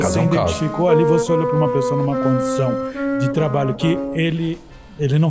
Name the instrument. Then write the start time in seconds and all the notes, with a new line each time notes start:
bassoon
0.00 F#3
0.42 G#3
0.86 A#3
1.25 B3
2.10 C4
2.93 C#4
3.34 G#3
3.78 C#3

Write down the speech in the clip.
você caso é um identificou ali, você olhou para uma pessoa numa condição de trabalho que ele, ele não